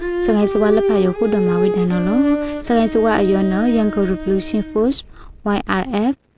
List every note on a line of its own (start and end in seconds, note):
0.00 0.38 F4
0.39 1.13 G4
1.13 1.88 G#4
1.89 2.64 D4
2.64 4.89 D#4